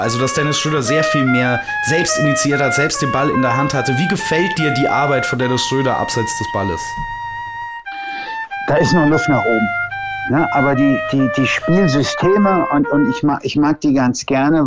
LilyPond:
\new Staff \with { instrumentName = "trumpet" } { \time 4/4 \tempo 4 = 145 cis''2 dis''4 f''8 g''8 | gis''4 dis''4 f''4 cis''4 | c''4 g''4 a''4 f''4~ | f''4 ais''2.~ |
ais''2. g''4 | a''8 g''8 a''4 f''2 | g''4 f''4 dis''4 d''4 | dis''4 d''8 c''4. ais'4 | }